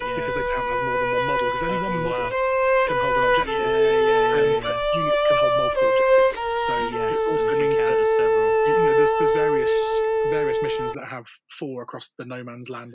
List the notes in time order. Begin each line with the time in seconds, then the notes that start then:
0.00 B4
2.30 C5
2.87 B4
3.46 A4
4.63 D5
5.75 C5
6.35 A#4
6.91 A4